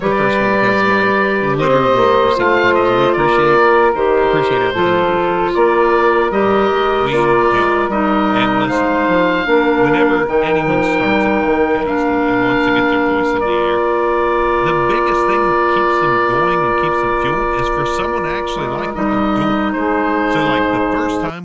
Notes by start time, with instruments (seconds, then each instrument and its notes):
0.00 bassoon G3, clarinet G4, saxophone B4, oboe D5
1.58 bassoon C4, saxophone C5, oboe D#5
1.96 bassoon A#3
2.35 bassoon A3, clarinet F4, oboe F5
2.74 oboe D#5
3.12 bassoon A#3, saxophone A#4, oboe D5
3.94 bassoon D#3, clarinet G4, oboe C5
4.72 bassoon F3, clarinet F4, saxophone A4
5.53 bassoon A#3, saxophone A#4, oboe D5
6.31 bassoon G3, clarinet G4, oboe D#5
6.72 bassoon G#3
7.10 bassoon A#3, clarinet F4, oboe D5
7.53 bassoon G#3
7.88 bassoon G3, clarinet D#4, oboe D#5
8.67 bassoon G#3, saxophone C5, oboe F5
9.07 bassoon F3
9.44 bassoon A#3, clarinet D4, saxophone A#4
10.27 bassoon D#3, clarinet D#4, oboe G5
10.65 bassoon F3
11.03 bassoon G3
11.45 bassoon D#3
11.85 bassoon A#3, clarinet D4, oboe F5
13.40 clarinet F4, oboe D5
18.55 bassoon G#3
18.94 bassoon G3, clarinet D#4, oboe D#5
19.72 bassoon G#3, saxophone G#4, oboe C5
20.53 bassoon G#2